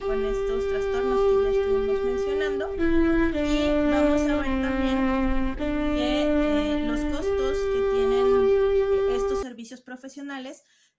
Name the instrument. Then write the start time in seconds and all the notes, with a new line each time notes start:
viola
0.00 G4
2.78 E4
3.33 D4
4.43 C4
5.58 D4
7.21 G4